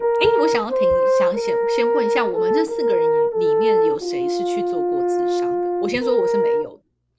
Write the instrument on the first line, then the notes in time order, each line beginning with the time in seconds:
horn
0.00 A#4
0.69 C5
1.33 A#4
2.34 A4
2.67 A#4
3.32 A4
4.00 F4
6.00 A#4